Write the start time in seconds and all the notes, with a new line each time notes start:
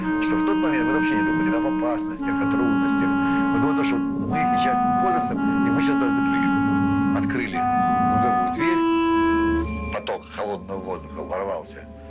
0.00 D#4
2.18 C#4
4.28 B3
5.33 C#4
7.51 B3
8.56 E4